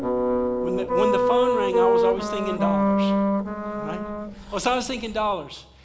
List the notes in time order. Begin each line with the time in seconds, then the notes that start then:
0.00 B2
0.87 B3
1.71 A#3
2.17 G#3
2.58 G3
3.44 G#3